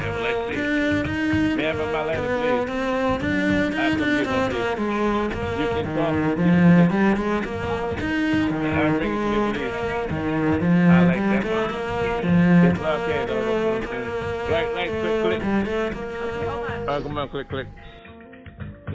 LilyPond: \new Staff \with { instrumentName = "cello" } { \time 4/4 \tempo 4 = 113 ais4 d'4 dis'4 ais4 | b4 c'4 d'4 dis'8 d'8 | c'8 ais8 gis4 ais4 dis4 | f4 g8 gis8 ais4 dis'4 |
dis4 gis4 ais4 dis4 | f4 g8 a8 ais4 f4 | ais4 a4 ais2 | a4 g8 a8 ais2 | }